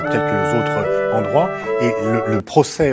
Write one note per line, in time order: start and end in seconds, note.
0.00 0.80 D3
0.00 0.83 A4
0.00 1.60 D5
0.00 0.83 F#5
0.83 1.63 G3
0.83 1.23 B4
0.83 2.40 E5
1.24 1.62 G4
1.62 2.40 A3
1.62 2.02 E4
1.62 2.40 C#5
2.03 2.23 F#4
2.23 2.40 G4